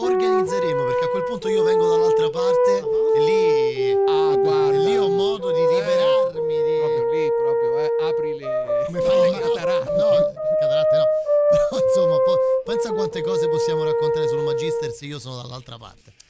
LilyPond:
\new Staff \with { instrumentName = "horn" } { \time 4/4 \tempo 4 = 128 fis'4 b'2 a'4~ | a'4 b'4 a'2 | g'2.~ g'8 b'8~ | b'8 c''4 ais'2~ ais'8~ |
ais'2 dis''8 d''8 c''4 | ais'8 c''8 d''4 dis''2 | d''4 c''2 ais'8 a'8 | ais'1 | }